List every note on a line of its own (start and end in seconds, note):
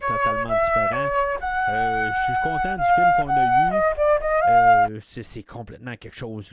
0.01 0.47 C#5
0.48 0.92 E5
0.92 1.38 C#5
1.40 2.77 F#5
2.77 3.24 F5
3.26 3.71 F#5
3.71 3.94 D#5
3.96 4.20 D5
4.20 4.41 D#5
4.41 4.87 F5